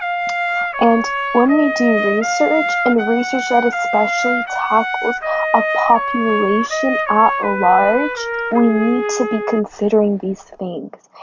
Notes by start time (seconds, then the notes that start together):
0.00 F5
0.73 C#5
1.48 D#5
2.21 F5
2.97 F#5
3.71 F5
4.46 F#5
5.21 D#5
5.94 C#5
6.69 D#5
7.06 C#5
7.42 B4
8.16 A#4
8.54 G#4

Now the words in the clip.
And when we do research, and research that especially tackles a population at large, we need to be considering these things.